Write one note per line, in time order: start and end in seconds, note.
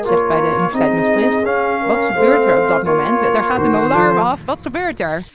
0.00 0.72 F4
0.00 0.71 A#4
0.06 0.73 A#3
0.06 0.74 C#5
0.72 1.43 C4
0.72 1.42 D#4
0.72 1.81 G#4
0.72 1.45 D#5
1.43 2.13 C#4
1.43 2.15 C#4
1.43 2.85 F5
1.81 2.14 A#4
2.14 2.84 A3
2.14 2.85 C4
2.14 2.84 C5
2.84 3.55 A#3
2.84 3.55 F4
2.84 3.92 A#4
2.84 3.56 C#5
3.55 3.92 D#3
3.55 3.91 F#4
3.55 4.27 C5
3.92 4.28 F3
3.92 4.29 F4
3.92 4.28 A4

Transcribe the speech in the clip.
je zegt bij de Universiteit Maastricht? Wat gebeurt er op dat moment? Daar gaat een alarm af. Wat gebeurt er?